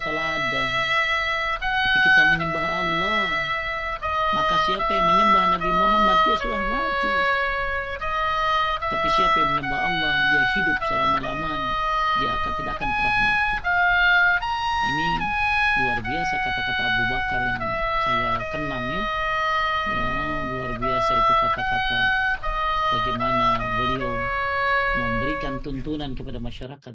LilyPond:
\new Staff \with { instrumentName = "oboe" } { \time 4/4 \tempo 4 = 75 e''2 fis''4 e''4~ | e''4 dis''4 e''4 dis''4 | cis''2 dis''4 e''4 | fis''4. e''8 dis''2 |
gis''4 f''4 ais''4 gis''4 | fis''2 e''4 dis''4~ | dis''2 e''4 fis''4 | dis''4 e''8 dis''8 cis''2 | }